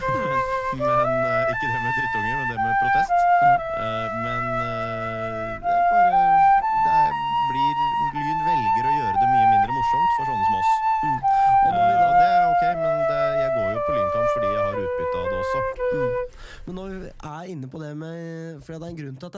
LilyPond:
\new Staff \with { instrumentName = "flute" } { \time 4/4 \tempo 4 = 118 c''4. d''8 e''4 a''4~ | a''4 g''4 f''4 e''4~ | e''2. f''4 | g''4 a''4 ais''2 |
a''2 g''4 ais''4 | a''2 g''4 f''4~ | f''4 e''2 d''4~ | d''4 b'4 c''4 b'4 | }